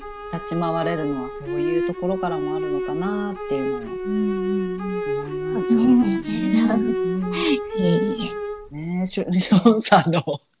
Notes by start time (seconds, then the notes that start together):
0.00 G#4
1.46 F4
1.93 F#4
3.35 G#4
3.86 F#4
4.78 G#4
5.27 F#4
6.01 E4
6.23 D#4
6.72 F#4
7.21 G#4
7.69 A4
8.17 G#4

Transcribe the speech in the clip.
立ち回れるのはそういうところからもあるのかなっていうのをうん思いますそうね。ですね。いえいえ。ねえシュショーンさんの